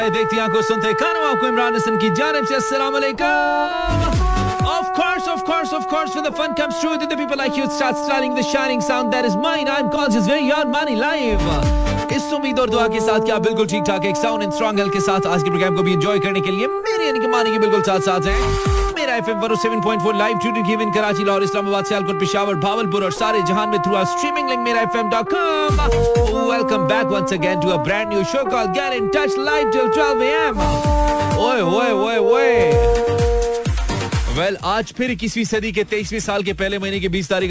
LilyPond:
\new Staff \with { instrumentName = "trombone" } { \time 4/4 \tempo 4 = 57 a'2. d'8 e'8 | fis'2 e'4 d'4~ | d'1 | a4 d'4 g'2 |
a'4 g'4 e'8 f'4. | g'2 f'2 | g'8 ais8 c'4 d'8 e'8 fis'8 g'8 | a'4 d'4 c'8 ais4. | }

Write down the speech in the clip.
है देखती आँखों सुनते कानों आपको इमरान हसन की जानब से अस्सलाम Of course, of course, of course, when the fun comes true, then the people like you start starting the shining sound. That is mine. I'm called just very on money live. इस उम्मीद और दुआ के साथ क्या बिल्कुल ठीक ठाक एक साउंड एंड स्ट्रॉन्ग हेल्थ के साथ आज के प्रोग्राम को भी एंजॉय करने के लिए मेरे यानी कि मानी के बिल्कुल साथ साथ हैं। इस्लामाबाद सियालकोट पिशावर भावलपुर और सारे जहान में through streaming link Mera F M dot com welcome back once again to brand new show call get in touch live till 12 M ओए ओए ओए ओए वेल well, आज फिर इक्कीसवीं सदी के तेईसवीं साल के पहले महीने की बीस तारीख